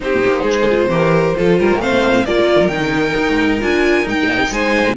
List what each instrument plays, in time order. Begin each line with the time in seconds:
0.00 cello C4, viola D#4, violin G4 C5
0.25 cello A#3
0.42 cello G#3, violin G#4
0.69 viola F4
0.88 cello E3, viola G4, violin A#4
1.35 cello F3, viola F4, violin A4
1.59 cello G3, violin A#4
1.77 cello A3, viola C4, violin C5 F5
2.25 cello A#3, viola F4, violin A#4 D5
2.68 cello D#3, viola D#4, violin G5
3.17 cello D#4
3.60 cello D4, viola F4, violin G#5
4.02 cello D#4, viola D#4
4.09 violin G5
4.51 cello G#3, violin C5 G#5